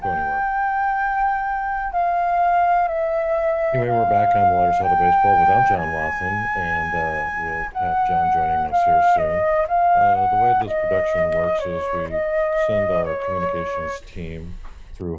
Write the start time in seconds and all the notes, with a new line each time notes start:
0.00 G5
1.92 F5
2.87 E5
3.85 F5
4.82 G5
5.76 G#5
7.72 F#5
8.70 F5
9.18 D#5
9.68 F5
10.14 F#5
10.66 D#5
11.59 C#5
12.09 D#5
13.04 C#5